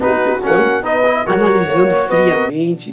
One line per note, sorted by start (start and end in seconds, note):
0.00 0.41 B3
0.00 0.39 D#4
0.00 0.83 F#4
0.00 0.44 B4
0.42 0.82 A#3
0.42 0.82 C#4
0.42 0.84 F#5
0.82 1.24 B3
0.82 1.03 D#4
0.82 1.25 B4
0.82 1.26 D#5
1.05 1.26 E4
1.26 1.66 F#3
1.26 2.50 F#4
1.26 1.67 A#4
1.26 2.10 C#5
1.66 2.08 A#3
1.66 2.07 C#5
2.07 2.50 B3
2.07 2.28 B4
2.07 2.50 D#5
2.31 2.50 A#4